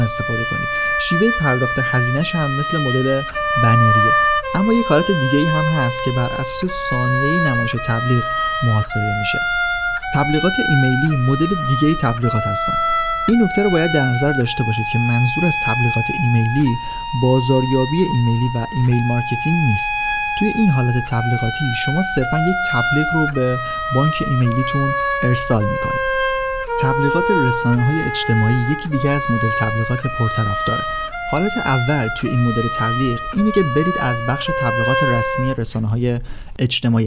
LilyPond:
\new Staff \with { instrumentName = "oboe" } { \time 4/4 \tempo 4 = 54 d''2 dis''4 d''4 | c''2 cis''4 dis''4 | f''4 fis''4 dis''4 e''4 | fis''4 gis''2 ais''4~ |
ais''4 gis''2 fis''4 | f''4 dis''4 cis''4 c''4 | ais'4 gis'4 cis''4 dis''4 | f''4 dis''4 cis''4 c''4 | }